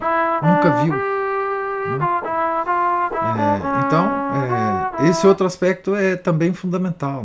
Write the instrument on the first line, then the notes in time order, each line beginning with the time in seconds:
trombone
0.00 E4
0.43 D4
0.90 G4
2.00 F4
2.24 E4
2.66 F4
3.13 E4
3.36 D4
3.62 C#4
4.49 F#4
4.92 E4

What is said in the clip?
Nunca viu? Né? É, então, é, esse outro aspecto é também fundamental.